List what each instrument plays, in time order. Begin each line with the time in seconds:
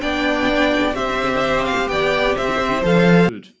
0.00 cello B3, viola D4, violin D5 G5
0.93 cello C4, viola G4, violin C5 E5
1.65 violin F5
1.88 cello B3, violin D5 G5
2.36 cello C4, violin C5 E5
2.82 cello F3, viola A4, violin F5